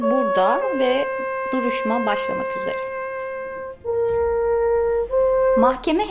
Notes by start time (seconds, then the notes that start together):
0.00 C#5
0.60 C5
3.84 A#4
5.09 C5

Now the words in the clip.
burada ve duruşma başlamak üzere. Mahkeme